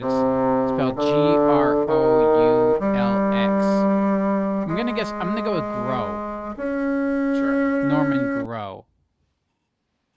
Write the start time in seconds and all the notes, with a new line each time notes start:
0.00 C3
0.95 D3
1.86 D#3
2.79 G3
4.67 G#3
6.56 C#4